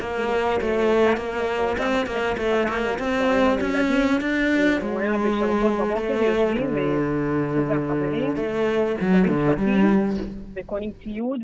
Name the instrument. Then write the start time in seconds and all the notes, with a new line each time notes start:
cello
0.00 A#3
0.61 A3
1.16 A#3
1.78 C4
2.06 A#3
2.37 A3
2.68 A#3
2.98 C4
3.61 C#4
4.20 D4
4.81 G#3
5.96 A3
6.58 D3
8.36 A3
9.00 F#3
9.28 D3
9.57 G3